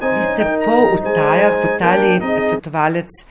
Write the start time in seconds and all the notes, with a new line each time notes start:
0.00 C4 D#4 C5 G#5
0.20 C#4
0.38 D#4 A#4 G5
0.60 A#5
0.81 G3
1.01 G#3 C5 G#5
1.80 A#3 D4 A#4 G5
2.20 C4 D#4 G#4 D#5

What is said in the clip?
Vi ste po ustajah postali svetovalec